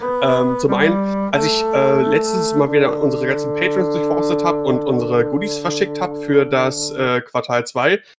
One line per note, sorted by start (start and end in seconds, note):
0.00 0.65 B3
0.67 1.32 G3
1.32 2.63 A3
2.63 7.08 D3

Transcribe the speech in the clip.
Ähm, zum einen, als ich äh, letztes Mal wieder unsere ganzen Patrons durchforstet habe und unsere Goodies verschickt habe für das äh, Quartal 2,